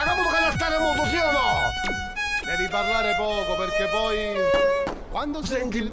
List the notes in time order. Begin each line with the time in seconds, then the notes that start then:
0.00 G#5
0.54 F#5
2.15 G#5
2.43 F#5
2.70 F5
3.29 D#5
4.35 C#5